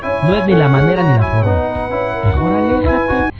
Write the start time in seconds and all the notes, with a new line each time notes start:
0.00 C#4 E4 C#5 G#5
0.48 A3 C#4 F#5
0.75 G#3
0.93 F#3 F#4 A#5
1.19 E4 G#5
1.42 B3 D#4 F#5
1.67 B4
1.90 C#4 E4
2.13 A#4
2.35 D#4 F#4 B4
2.84 E4 G#5
3.07 D#4 F#4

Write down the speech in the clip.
no es ni la manera ni la forma. Mejor aléjate.